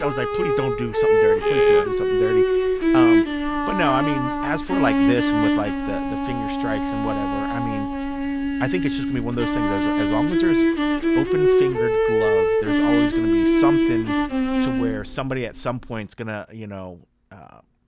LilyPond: \new Staff \with { instrumentName = "viola" } { \time 4/4 \tempo 4 = 128 gis'2 a'4 gis'4 | fis'2 e'4 d'4~ | d'2 cis'4 d'4 | cis'1~ |
cis'1 | d'2 e'4 d'8 e'8 | fis'4 a'2 d'4 | e'2 d'8 c'4. | }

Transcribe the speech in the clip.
I was like, please don't do something dirty. Please Yeah, don't yeah. do something dirty. Um, but no, I mean, as for like this and with like the the finger strikes and whatever, I mean, I think it's just gonna be one of those things. As as long as there's open fingered gloves, there's always gonna be something to where somebody at some point's gonna, you know, uh,